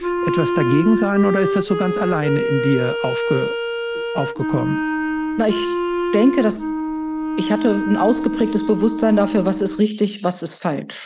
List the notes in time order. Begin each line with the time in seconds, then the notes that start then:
0.00 F4
1.11 G4
1.65 G#4
2.21 A#4
4.35 D#4
5.46 F4
6.55 D#4